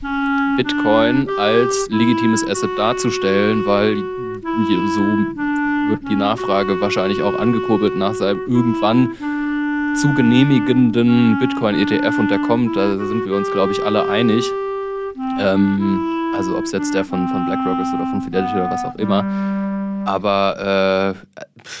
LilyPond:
\new Staff \with { instrumentName = "clarinet" } { \time 4/4 \tempo 4 = 95 cis'4 d'4 g'4 e'4 | fis'2. e'4~ | e'8 d'4 cis'8 fis'2~ | fis'4. e'4 d'4.~ |
d'4. cis'4 d'4. | e'8 fis'8 g'2. | c'8 d'8 e'4. d'8 c'4~ | c'4 b4 g2 | }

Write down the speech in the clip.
Bitcoin als legitimes Asset darzustellen, weil so wird die Nachfrage wahrscheinlich auch angekurbelt nach seinem irgendwann zu genehmigenden Bitcoin-ETF und der kommt, da sind wir uns, glaube ich, alle einig. Ähm, also ob es jetzt der von, von BlackRock ist oder von Fidelity oder was auch immer. Aber äh,